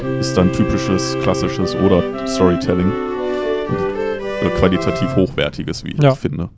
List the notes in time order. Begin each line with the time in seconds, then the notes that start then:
0.00 C3 E4 G4 C5
1.58 G3 B3 D5
2.11 C4 E5
2.61 D4 F#4 A4
3.15 B3 D5
3.42 A3
3.65 G3 G4 B4
3.94 A4 C5
4.18 G4 B4 D5
4.46 F3
4.71 E3 C5 E5
5.00 C3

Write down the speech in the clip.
ist dann typisches, klassisches oder Storytelling und äh, qualitativ hochwertiges, wie Ja. ich finde.